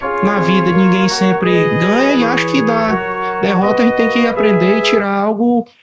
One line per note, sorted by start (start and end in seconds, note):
0.00 0.35 C#4
0.00 1.09 F4
0.00 0.74 G#4
0.00 1.44 C#5
0.35 0.71 C4
0.72 1.43 A#3
0.72 1.45 A#4
1.09 1.41 F#4
1.41 1.79 G#3
1.41 2.86 G#4
1.41 2.88 B4
1.41 2.16 D#5
1.79 2.14 F#3
2.14 2.86 E3
2.14 3.61 C#5
2.88 3.62 F#3
2.88 4.33 F#4
2.88 3.61 A#4
3.61 3.97 B3
3.61 5.04 B4
3.61 4.33 D#5
3.97 4.33 A#3
4.35 5.04 G#3
4.35 5.04 G#4
4.35 5.04 E5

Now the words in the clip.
Na vida ninguém sempre ganha e acho que da derrota a gente tem que aprender e tirar algo